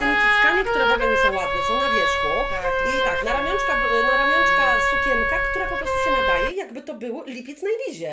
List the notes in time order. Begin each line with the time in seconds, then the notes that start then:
0.00 G#4
0.65 A#4
0.99 C5
1.31 C#5
2.62 C5
3.25 C#5
5.84 C5